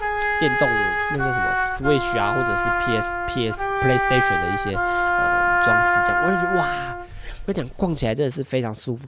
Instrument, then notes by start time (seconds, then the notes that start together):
oboe
0.00 G#4
1.18 F#4
1.82 F4
3.57 G4
4.72 F4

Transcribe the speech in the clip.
电动那个什么 Switch 啊，或者是 PS、PS、PlayStation 的一些 呃装置，这样我就觉得哇，我讲逛起来真的是非常舒服。